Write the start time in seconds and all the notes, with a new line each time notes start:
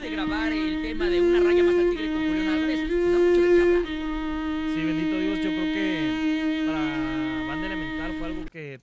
0.03 D#4
0.99 F4
1.95 D#4
2.89 F4
3.84 D#4